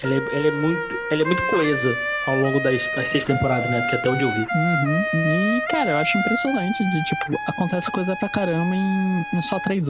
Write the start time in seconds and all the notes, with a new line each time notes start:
0.03 A#4
1.24 C5
1.63 D5
2.44 D#5
3.28 F5
4.04 F#5
4.47 F5
4.85 D#5
5.66 F5
6.47 G5
7.32 G#5